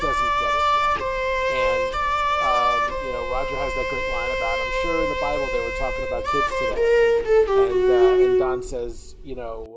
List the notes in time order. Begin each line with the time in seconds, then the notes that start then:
0.00 D5
0.99 C5
1.93 D5
2.90 C5
6.25 D5
6.50 C5
6.76 A#4
7.24 A4
7.46 G4
7.69 F#4